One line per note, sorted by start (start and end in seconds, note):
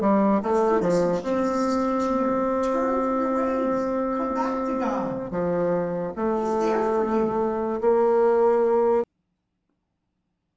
0.00 0.41 G3
0.42 0.80 A3
0.80 1.21 F3
1.22 5.31 C4
5.31 6.13 F3
6.16 7.80 A3
7.80 9.04 A#3